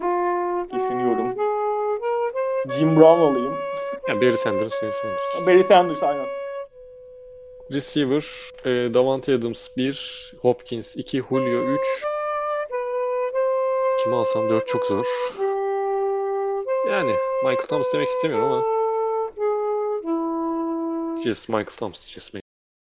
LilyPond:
\new Staff \with { instrumentName = "saxophone" } { \time 4/4 \tempo 4 = 90 f'4 fis'4 gis'4 ais'8 c''8 | cis''2 c''4 cis''4~ | cis''2 b'2~ | b'1~ |
b'4 c''4 d''4 b'4 | c''2 b'4 g'4~ | g'4 c''4. b'4 a'8~ | a'4 gis'4 e'2 | }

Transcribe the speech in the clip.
düşünüyorum. Jim Brown alayım. Yani Barry Sanders, Barry Sanders. Barry Sanders aynen. Receiver, e, Davante Adams 1, Hopkins 2, Julio 3. Kimi alsam 4 çok zor. Yani Michael Thomas demek istemiyorum ama diyeceğiz Michael Thomas diyeceğiz.